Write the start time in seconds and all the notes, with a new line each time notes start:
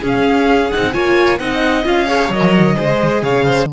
0.00 C#4 G#4
0.06 F5
0.70 C4 D#4 F#5
0.92 A#3 F4 C#5 G#5
1.39 C4 D#4 D#5 F#5
1.84 C#4 F4 F5
2.06 G#4 C#5
2.30 F#3 A#4 D#5
2.75 G#3 G#4 C5
3.22 C#3 C#5 F5
3.45 C5